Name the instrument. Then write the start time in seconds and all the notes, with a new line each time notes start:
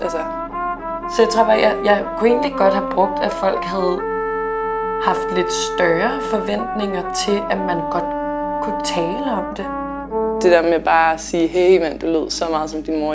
trombone
0.00 E4
0.52 F4
0.78 E4
1.02 F4
1.51 G4
2.01 E4
2.26 D4
2.49 C4
3.01 D4
3.26 E4
3.53 F4
3.78 G4
3.98 A4
6.57 F#4
6.79 G4
7.04 F#4
7.27 E4
7.55 D4
9.57 C#4
10.08 A3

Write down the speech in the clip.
Altså. Så jeg tror bare, jeg, jeg kunne egentlig godt have brugt, at folk havde haft lidt større forventninger til, at man godt kunne tale om det. Det der med bare at sige, hey mand, du lød så meget som din mor